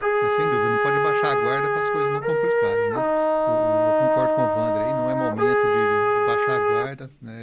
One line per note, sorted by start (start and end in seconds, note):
0.01 2.22 G#4
2.22 2.95 A#4
2.95 5.36 D#4
5.37 6.86 G#4